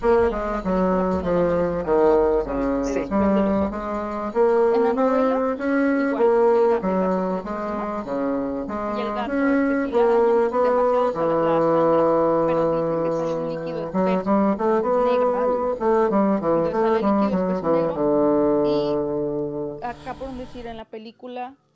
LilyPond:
\new Staff \with { instrumentName = "bassoon" } { \time 4/4 \tempo 4 = 97 ais8 gis8 fis4 f4 dis4 | cis4 g4 gis4 ais4 | c'4 cis'4 ais4 fis4 | gis4 cis4 gis4 cis'4 |
ais4 b4 e2~ | e2~ e8 fis8 g8 a8 | b4. a8 g8 e8 a8 g8 | fis8 e8 d2. | }